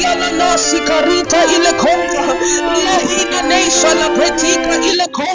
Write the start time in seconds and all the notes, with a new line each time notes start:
0.00 C#4 A4 E5
0.62 D4 D5 F5
1.24 E4 G4 C5 G5
1.86 F4 A5
2.19 E4
2.47 D4 D5
2.79 C4
3.09 A#3 G5
3.40 C4 E4 C5
3.72 A3 F4 F5
4.02 A#3 D5 G5
4.32 C4 E4 C5
4.65 A#4